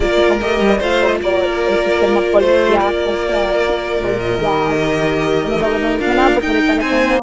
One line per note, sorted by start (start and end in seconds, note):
0.00 0.39 A#3
0.00 0.40 F4
0.00 0.78 A#4
0.00 0.38 D5
0.40 0.59 A3
0.40 0.81 G4
0.40 0.80 D#5
0.59 0.79 G3
0.78 1.20 A3
0.78 4.41 F4
0.78 1.18 C5
0.78 1.06 F5
1.06 1.16 D#5
1.21 2.40 A#3
1.21 2.38 A#4
1.21 2.41 D5
2.38 2.80 A3
2.38 2.78 C5
2.38 2.79 C5
2.78 4.01 A#3
2.78 6.78 A#4
2.78 4.19 D5
4.01 4.38 A#2
4.19 5.99 D#5
4.38 5.58 D#3
4.38 5.99 G4
5.63 5.99 D#4
5.99 6.39 D4
5.99 6.39 F4
5.99 6.40 F5
6.40 6.80 D#4
6.40 7.20 D#4
6.40 6.79 G5
6.79 7.20 C4
6.79 7.20 C5
6.79 7.19 G#5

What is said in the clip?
yo sé cómo se mueve un poco el sistema policiaco, exacto. policial. Uno lo que no dice nada porque ahorita le caen a